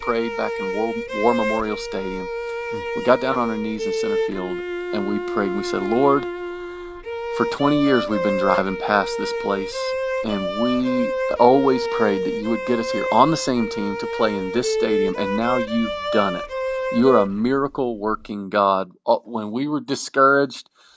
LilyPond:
\new Staff \with { instrumentName = "violin" } { \time 4/4 \tempo 4 = 111 ais'2 c''4 ais'4~ | ais'2. a'4 | f'1~ | f'4 ais'4 d''4 c''4 |
ais'2 c''4 d''4 | c''4 ais'2 c''4~ | c''4 ais'2 a'4 | b'8 c''8 d''4. c''4 b'8 | }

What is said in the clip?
prayed back in War, War Memorial Stadium. Hmm. We got down on our knees in center field and we prayed and we said, Lord, for 20 years we've been driving past this place and we always prayed that you would get us here on the same team to play in this stadium and now you've done it you are a miracle working god uh, when we were discouraged